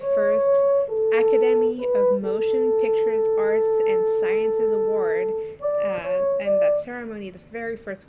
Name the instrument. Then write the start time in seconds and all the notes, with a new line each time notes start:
horn
0.00 C#5
0.88 A4
1.77 B4
2.22 A4
5.59 D5
6.02 C#5
6.44 D5